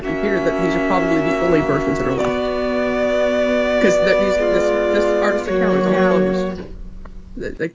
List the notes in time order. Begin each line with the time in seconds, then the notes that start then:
0.00 A#3 C#4 F#4 E5
2.17 B3 D5
4.36 G#3 F4
5.46 F#3 A#3 F#4 C#5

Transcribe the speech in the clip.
computer that these are probably the only versions that are left. Because these this this artist account is all Yeah. closed. Like